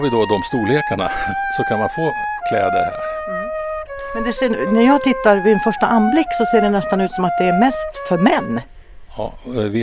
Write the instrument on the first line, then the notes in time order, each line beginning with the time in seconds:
flute
0.00 A#5
0.48 G#5
0.99 G5
1.91 G#5
2.41 F5
2.89 D#5
3.87 C#5
4.36 C5
5.30 G#5
5.76 F#5
6.25 F5
6.74 D#5
6.96 F5
7.10 F#5
7.22 F5
7.67 D#5
7.93 C#5